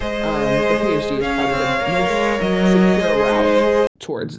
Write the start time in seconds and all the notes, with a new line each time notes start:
0.00 G#3 G#4 C5 D#5
1.20 C#4 C#5 F5
1.50 C4
1.80 A#3 A#4
2.09 G#3
2.40 F#3 D#5
3.00 G#3 G#4 C5
3.31 D#4
3.62 G#4